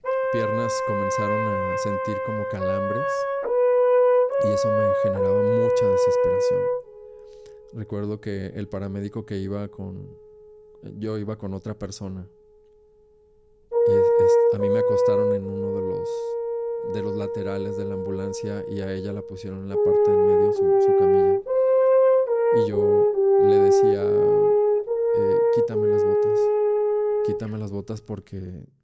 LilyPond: \new Staff \with { instrumentName = "horn" } { \time 4/4 \tempo 4 = 70 c''2. cis''4 | b'4 cis''4 b'2 | gis'1~ | gis'1 |
ais'4 b'4 ais'2~ | ais'2. gis'4 | g'4 c''4 ais'8 gis'8 g'4 | gis'4 ais'4 gis'2 | }